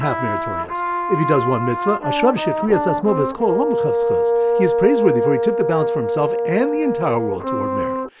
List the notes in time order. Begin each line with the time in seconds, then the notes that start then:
0.00 E4
0.68 F4
2.01 D4
2.35 D#4
2.70 D4
3.03 C4
3.35 A#3
7.42 C4